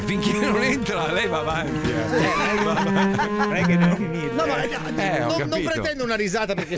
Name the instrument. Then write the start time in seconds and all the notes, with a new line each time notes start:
cello
0.00 G#3
0.75 A#3
1.53 D#3
2.35 G#3
2.77 G3
3.16 G#3
3.57 F3
3.96 A#3
4.76 D#3